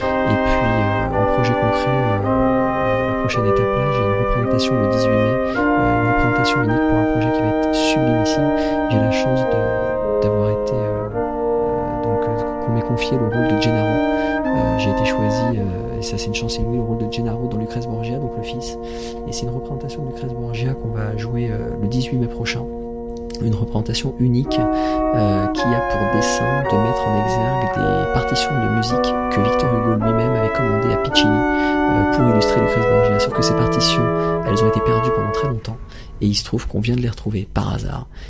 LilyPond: <<
  \new Staff \with { instrumentName = "trumpet" } { \time 4/4 \tempo 4 = 54 c''4 d''4 dis''4 d''4 | dis''4 f''4 g''2~ | g''4 f''2. | g''4 a''4 ais''2~ |
ais''1~ | ais''2. gis''4 | ais''4 fis''4 d''4 e''4 | fis''4 e''4 d''4 cis''4 | }
  \new Staff \with { instrumentName = "horn" } { \time 4/4 g'2. b'4 | c''4 ais'2. | c''2 ais'2~ | ais'4 c''4 d''2~ |
d''1~ | d''2 dis''4 cis''4~ | cis''2 b'4 a'8 g'8 | fis'4 b'4 a'8 gis'8 a'4 | }
  \new Staff \with { instrumentName = "trombone" } { \time 4/4 dis'4 d'4 c'4 g'4~ | g'4 f'4 dis'2~ | dis'2 d'2 | dis'2 f'2~ |
f'1~ | f'2 fis'4 f'4 | fis'2. e'4 | d'4. b8 e'2 | }
  \new Staff \with { instrumentName = "tuba" } { \time 4/4 c'4 b4 c'4 g4 | c'4 d'4 dis'4. d'8 | c'8 ais8 gis4 ais2 | dis'8 d'8 c'4 ais2~ |
ais1~ | ais2 dis'4 cis'8 b8 | ais8 fis8 ais4 b4 cis'4 | d'4 gis4 e4 a4 | }
>>